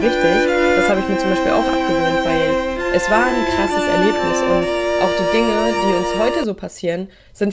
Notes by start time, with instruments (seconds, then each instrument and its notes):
0.00 cello D4, viola F4, violin B4 G5
0.47 violin F5
0.93 cello C4, viola E4, violin C5 G5
2.76 cello F4, viola F4, violin A5
3.23 cello E4
3.69 cello D4, violin D5
4.17 cello C4
4.61 cello A#3, violin A#5